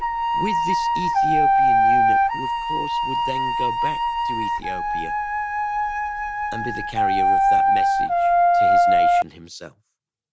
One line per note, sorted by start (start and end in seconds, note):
0.00 1.14 A#5
1.14 2.28 G5
2.28 4.59 A#5
4.62 6.92 G#5
6.95 8.08 G5
8.08 9.22 F5